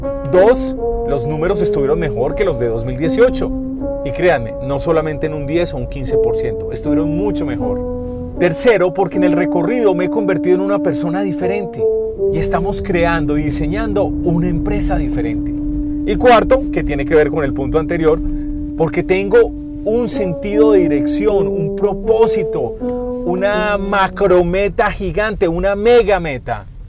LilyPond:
\new Staff \with { instrumentName = "tuba" } { \time 4/4 \tempo 4 = 79 cis'8 c'8 ais4 gis4 cis'4 | c'4 cis'2. | a4 d'4 b4 cis'4 | d'2. ais8 a8 |
g4 d'2.~ | d'1~ | d'2~ d'8 cis'8 d'4 | g4 a4 b4 fis4 | }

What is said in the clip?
Dos, los números estuvieron mejor que los de 2018. Y créanme, no solamente en un 10 o un 15%, estuvieron mucho mejor. Tercero, porque en el recorrido me he convertido en una persona diferente y estamos creando y diseñando una empresa diferente. Y cuarto, que tiene que ver con el punto anterior, porque tengo un sentido de dirección, un propósito, una macrometa gigante, una mega meta